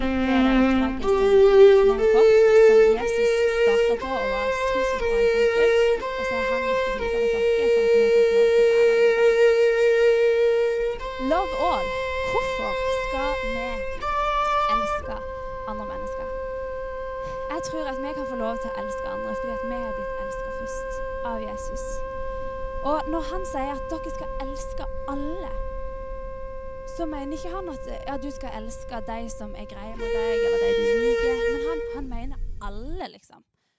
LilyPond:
\new Staff \with { instrumentName = "viola" } { \time 4/4 \tempo 4 = 60 c'4 g'4 a'4 ais'4 | c''4 ais'4 c''4 ais'4~ | ais'2. c''4~ | c''2 d''4 c''4~ |
c''1~ | c''1~ | c''1~ | c''2 ais'2 | }